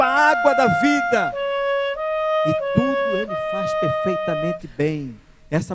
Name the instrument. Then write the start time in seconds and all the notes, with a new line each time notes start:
clarinet
0.00 F5
1.32 C#5
1.95 D#5
2.60 C#5
3.27 D#5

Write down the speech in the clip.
a água da vida. E tudo ele faz perfeitamente bem. Essa